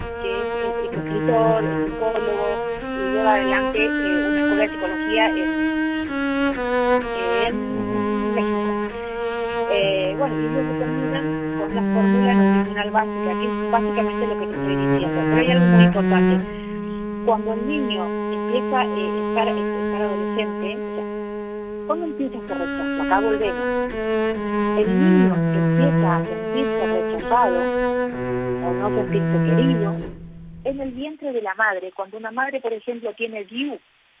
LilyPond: \new Staff \with { instrumentName = "cello" } { \time 4/4 \tempo 4 = 64 ais4 dis4 ais4 c'4 | d'4 dis'4. cis'8 b8 ais8 | gis4. ais4 dis4.~ | dis8 g4 gis2 cis8 |
dis8 f8 fis8 gis2~ gis8~ | gis1 | cis'4 b8 a8 gis8 fis8 e4 | a4 b4 b,4 e4 | }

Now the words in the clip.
que es, eh, es escritor, es psicólogo y lleva adelante eh, una escuela de psicología en, en México. Eh, bueno, y ellos determinan con la fórmula nutricional básica, que es básicamente lo que te estoy diciendo. Pero hay algo muy importante. Cuando el niño empieza a eh, estar, estar adolescente, o sea, cuando empieza este rechazo? Acá volvemos. El niño empieza a sentirse rechazado o no sentirse querido en el vientre de la madre, cuando una madre, por ejemplo, tiene DIU,